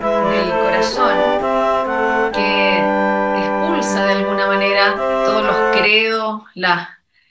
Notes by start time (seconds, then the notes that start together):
0.00 G#3 E4 B4 E5
0.22 D5
0.46 A3 A4 C5
0.91 B3 D4 G4 D5
1.40 C4 E5
1.85 A3 A4 F#5
2.30 G3 D4 B4 G5
4.03 G4 D5
4.95 C4 C5 E5
5.42 A3 A4 F#5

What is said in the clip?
del corazón que expulsa de alguna manera todos los credos, la,